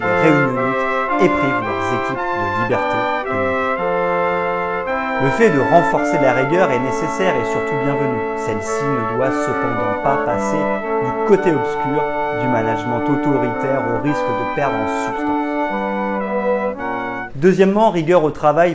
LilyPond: <<
  \new Staff \with { instrumentName = "trumpet" } { \time 4/4 \tempo 4 = 111 f''4 e''4 f''4 g''4 | a''4 g''4 e''4 f''4~ | f''4 g''4 a''4 f''4 | e''1~ |
e''4 fis''2 e''4~ | e''4 fis''2.~ | fis''2 g''2 | fis''2 e''4 fis''4 | }
  \new Staff \with { instrumentName = "saxophone" } { \time 4/4 c''1~ | c''4 d''4 c''2~ | c''4. ais'8 a'2~ | a'1 |
cis''4 d''4. cis''8 b'4 | a'1~ | a'2 b'4 a'4~ | a'4 b'2 ais'4 | }
  \new Staff \with { instrumentName = "trombone" } { \time 4/4 a'4 g'4 f'4 g'4 | f'4 d'4 g'4 a'4~ | a'4 e'2 d'4 | cis'1 |
a'2 d'2 | cis'4 d'2.~ | d'2. e'4 | d'2 b4 cis'4 | }
  \new Staff \with { instrumentName = "bassoon" } { \time 4/4 f4 c'4 d'4 e'4 | f'4 b4 c'4 f4~ | f4 c'4 cis'4 d'4 | a1~ |
a4 d'8 cis'8 b8 a8 g4 | a4 d2. | d'4 c'4 b4 cis'4 | d'4 g2 ais,4 | }
>>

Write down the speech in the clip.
les réunionites et privent leurs équipes de liberté de mouvement. Le fait de renforcer la rigueur est nécessaire et surtout bienvenu. Celle-ci ne doit cependant pas passer du côté obscur du management autoritaire au risque de perdre en substance. Deuxièmement, rigueur au travail